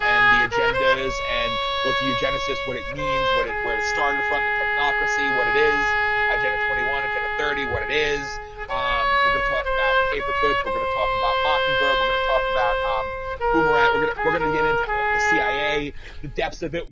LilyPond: \new Staff \with { instrumentName = "oboe" } { \time 4/4 \tempo 4 = 121 gis'4 ais'8 c''8 cis''2~ | cis''2 c''4 gis'4~ | gis'1~ | gis'1~ |
gis'4. cis''2 c''8~ | c''8 cis''4 c''2~ c''8~ | c''2. ais'4~ | ais'8 gis'8 ais'4 gis'2 | }